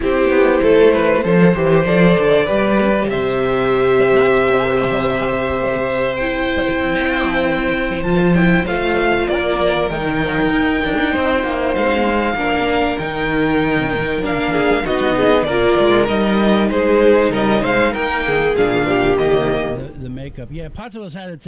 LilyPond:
<<
  \new Staff \with { instrumentName = "violin" } { \time 4/4 \tempo 4 = 97 c''2. d''4~ | d''4 e''2.~ | e''2 g''2~ | g''4 a''8 g''8 f''4 d''4 |
g''2. f''4~ | f''4 g''2 f''4 | dis''4 d''4 dis''4 c''4 | dis''8 f''8 g''4 f''4 dis''4 | }
  \new Staff \with { instrumentName = "violin" } { \time 4/4 g'4 a'8 b'8 c''2 | b'4 c''2.~ | c''1~ | c''2. ais'4~ |
ais'2 c''2 | ais'2.~ ais'8 gis'8 | fis'8 gis'8 ais'2 gis'4 | ais'8 c''8 ais'8 gis'4 g'4. | }
  \new Staff \with { instrumentName = "viola" } { \time 4/4 e'2 a'8 g'8 a'4 | g'1~ | g'2 e'2~ | e'4 f'8 e'8 f'2 |
dis'1 | d'4 dis'2 d'4 | dis'4 f'4 dis'2~ | dis'2 d'4 ais4 | }
  \new Staff \with { instrumentName = "cello" } { \time 4/4 c'8 b8 a4 f8 e8 f8 d8 | g4 c2.~ | c2. c'4~ | c'4 f4 a4 ais4 |
dis4 dis'8 d'8 c'8 ais8 gis4 | ais4 dis2 ais4 | b4 ais8 gis8 g4 gis4 | g8 gis8 ais4 ais,4 dis4 | }
>>